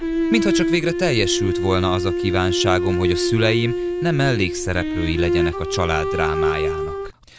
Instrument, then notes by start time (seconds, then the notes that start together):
viola
0.00 E4
0.80 F4
4.74 D#4
5.15 F4
5.52 G4